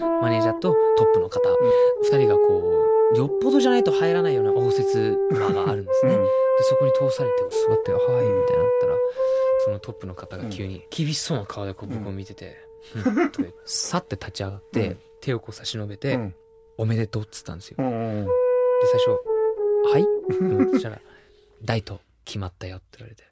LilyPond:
\new Staff \with { instrumentName = "horn" } { \time 4/4 \tempo 4 = 92 e'4 a'4 b'4 gis'4 | a'4 g'2.~ | g'4 c''2 b'8 a'8 | b'2 c''4 a'4~ |
a'1~ | a'1~ | a'1 | b'4. a'8 gis'4 fis'4 | }